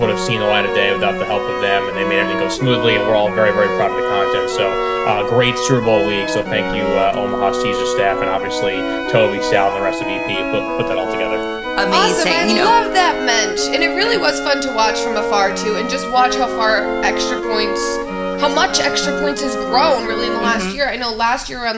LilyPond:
<<
  \new Staff \with { instrumentName = "oboe" } { \time 4/4 \tempo 4 = 93 cis''2 dis''4 cis''4 | b'4 cis''4 dis''4 e''4 | dis''4 gis''4 fis''8 e''8 dis''4~ | dis''8 e''8 fis''2 gis''4~ |
gis''4 fis''2 gis''4 | fis''4 f''2. | dis''2 f''8 dis''8 cis''4 | dis''8 f''16 fis''16 f''4 dis''4 cis''4 | }
  \new Staff \with { instrumentName = "violin" } { \time 4/4 ais'8 b'8 cis''4. b'4 ais'8 | fis'4 ais'4 b'4 cis''4 | b'2 ais'4 fis'4~ | fis'4 b'2. |
cis''2 b'8 a'8 gis'4~ | gis'2. ais'4~ | ais'4 gis'8 fis'8 f'2 | ais'4 gis'4. fis'8 f'4 | }
  \new Staff \with { instrumentName = "horn" } { \time 4/4 fis'2. e'4 | dis'4 fis'2.~ | fis'4 e'8 dis'8 cis'4 b4~ | b8 cis'8 dis'8 e'8 fis'8 dis'8 e'4~ |
e'2 dis'2~ | dis'4 cis'2.~ | cis'4 c'2 cis'4~ | cis'2 c'4 gis4 | }
  \new Staff \with { instrumentName = "bassoon" } { \time 4/4 fis8 gis8 ais8 fis8 b4 fis4 | b,4 fis4 b4 ais4 | b4 e4 fis4 b,4 | b4. cis'8 dis'8 b8 e'8 dis'8 |
cis'8 b8 a4 b4 c'4~ | c'4 cis'2 ais4 | fis4 gis4 a4 ais4 | fis4 gis8 fis8 gis8 fis,8 cis4 | }
>>